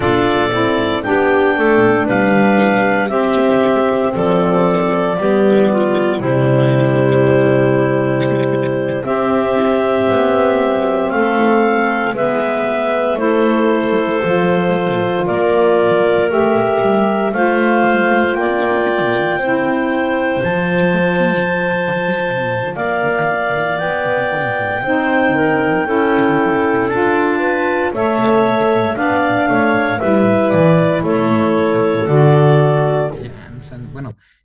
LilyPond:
<<
  \new Staff \with { instrumentName = "clarinet" } { \time 4/4 \tempo 4 = 58 d''4 g''4 f''4 e''4 | d''2 c''2~ | c''8. e''2 f''4 e''16~ | e''8. c''2 d''4 e''16~ |
e''8. f''4 g''2 a''16~ | a''2 f''4 g''4~ | g''2 a''4 e''4 | f''4 e''8 d''8 cis''4 d''4 | }
  \new Staff \with { instrumentName = "clarinet" } { \time 4/4 a'4 g'8 a'8 b'4 g'4 | a'4 g'8 f'8 e'2~ | e'8. g'2 a'4 b'16~ | b'8. a'2 ais'4~ ais'16~ |
ais'8. c''4 d''4 c''4~ c''16~ | c''2 d''2 | c''8 ais'8 a'4. b'8 cis''4 | d''8 cis''8 b'4 a'2 | }
  \new Staff \with { instrumentName = "saxophone" } { \time 4/4 f'8 e'8 d'2 c'4~ | c'4 b4 g2~ | g8. c'2. b16~ | b8. e'4 f'2 g'16~ |
g'8. f'2 e'4 f'16~ | f'1 | dis'4 e'4 f'4 a'4 | d'4 e'2 fis'4 | }
  \new Staff \with { instrumentName = "double bass" } { \time 4/4 d'8 c'8 b8 a8 g4 c'4 | f4 g4 c2~ | c8. c'4 b4 a4 gis16~ | gis8. a4 f4 ais4 a16~ |
a16 g8 a4 ais4 c'4 f16~ | f2 ais4 b4 | c'4 cis'4 d'4 a4 | b8 a8 g8 e8 a4 d4 | }
>>